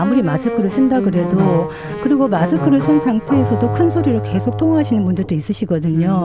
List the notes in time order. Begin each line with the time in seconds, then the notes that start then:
0.00 C#4
0.23 C4
0.42 A#3
0.70 G#3
0.92 G3
1.17 F3
1.42 D#3
1.88 G#3
2.37 F3
2.57 C#3
2.82 D#3
3.32 G#2